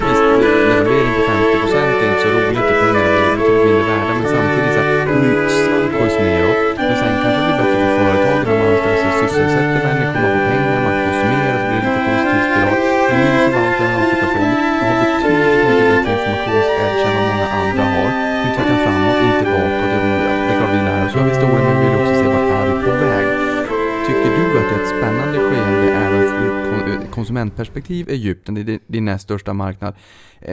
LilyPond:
<<
  \new Staff \with { instrumentName = "trumpet" } { \time 4/4 \tempo 4 = 71 a'8 b'8 cis''4 d''4 e''8 d''8 | cis''4 d''4 b'4 e''4 | g''2 e''4 fis''4 | g''1 |
a''2. g''8 a''16 ais''16~ | ais''4 a''2 g''4~ | g''4 e''2 d''4 | c''2 b'2 | }
  \new Staff \with { instrumentName = "violin" } { \time 4/4 e'4 a'2 b'4 | a'2 gis'4 a'4 | d''4 b'4 a'2 | b'2 c''2~ |
c''4 e''4 a'4 d''4~ | d''4 dis''4 d''4 b'4~ | b'4 g'2. | a'2 g'2 | }
  \new Staff \with { instrumentName = "cello" } { \time 4/4 cis'8 d'8 e'4 fis'4 e'4~ | e'4 fis'4 e'2 | d'2 cis'4 d'4~ | d'2 e'8 f'8 g'8 e'8 |
f'4 e'4 f'4 g'4~ | g'2 fis'4 d'4~ | d'4 c'2 d'4 | e'4 d'2. | }
  \new Staff \with { instrumentName = "tuba" } { \time 4/4 a2 fis4 gis4 | a4 d4 d'4 cis'4 | b4 g4 a4 d4 | g2 c'8 d'8 e'8 c'8 |
f'8 e'8 d'8 cis'8 d'8 c'8 ais8 a8 | g4 c'4 d'4 g4~ | g4 c4 c'4 b4 | a8 g8 fis4 g2 | }
>>